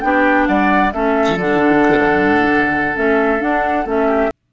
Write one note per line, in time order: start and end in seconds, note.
0.00 0.48 B3
0.00 0.92 D4
0.00 0.48 G4
0.00 0.45 G5
0.46 0.93 G3
0.46 0.93 D5
0.46 0.91 F#5
0.92 1.36 A3
0.92 1.37 C#4
0.92 4.07 A4
0.92 1.37 E5
1.36 2.93 D3
1.36 2.94 D4
1.36 2.97 F#5
2.94 3.41 A3
2.94 3.39 C#4
2.94 3.41 E5
3.39 3.84 D4
3.39 3.85 D4
3.39 3.86 F#5
3.85 4.30 A3
3.85 4.31 C#4
3.85 4.31 E5
4.07 4.29 G4